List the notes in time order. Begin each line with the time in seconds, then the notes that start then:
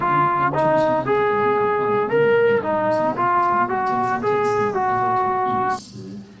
0.00 F4
0.54 D#4
1.05 G#4
2.09 A#4
2.62 D#4
3.16 F4
3.68 F#4
4.22 G#4
4.73 F#4